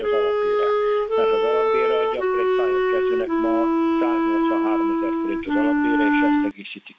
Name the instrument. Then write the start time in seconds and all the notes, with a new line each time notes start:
clarinet
0.00 G#4
1.08 A4
2.17 F#4
3.25 E4
5.44 D4